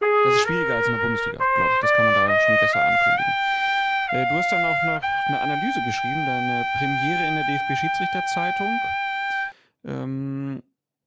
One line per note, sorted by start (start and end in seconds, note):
0.01 0.44 G#4
0.44 1.35 A#4
1.39 1.82 C5
1.82 2.27 D5
2.27 2.72 D#5
2.72 3.17 F5
3.17 4.08 G5
4.08 4.99 F5
5.01 9.52 G5